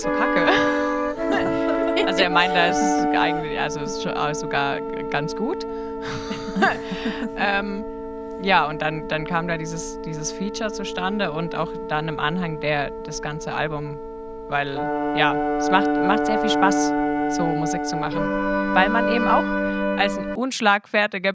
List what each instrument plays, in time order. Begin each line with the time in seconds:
0.00 bassoon B3, clarinet D4, oboe G#4, flute D5
1.13 bassoon C#4, clarinet E4, oboe A4, flute E5
2.25 clarinet D4, bassoon D4, flute F#5
3.38 bassoon A3, clarinet C#4, flute E5
14.72 bassoon D3, clarinet D4, flute F#5
18.11 bassoon G3, oboe B4, flute D5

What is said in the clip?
so kacke. also er meinte, es ist eigentlich, also ist sogar ganz gut. ähm, ja, und dann, dann kam da dieses, dieses Feature zustande und auch dann im Anhang der, das ganze Album, weil ja, es macht, macht sehr viel Spaß, so Musik zu machen, weil man eben auch als unschlagfertige